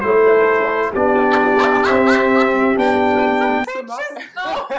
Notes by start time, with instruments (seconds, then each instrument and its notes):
0.00 tuba A3, trombone E4, horn A4, trumpet C5
0.91 tuba B3, trombone D4, horn G4, trumpet D5
1.85 trombone C4, tuba C4, trumpet E5
2.75 tuba B3, trombone D4, trumpet G5